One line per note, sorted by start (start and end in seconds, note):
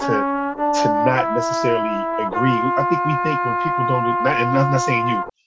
0.00 0.57 C#4
0.57 1.14 D4
1.14 2.31 E4
2.33 5.27 F4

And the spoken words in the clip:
to to not necessarily agree. I think we think when people don't, not, and I'm not saying you,